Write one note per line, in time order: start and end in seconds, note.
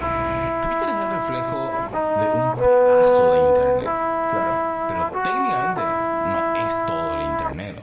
0.00 1.91 E4
1.93 2.56 D#4
2.57 3.84 B3
3.84 5.12 E4
5.13 5.76 F#4
5.76 7.52 E4